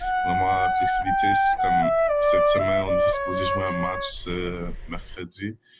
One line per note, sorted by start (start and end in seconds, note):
0.00 1.03 F#5
1.04 1.56 G5
1.56 1.82 F#5
1.82 2.08 E5
2.08 2.58 D5
2.58 2.84 E5
2.86 3.12 D5
3.12 4.15 C#5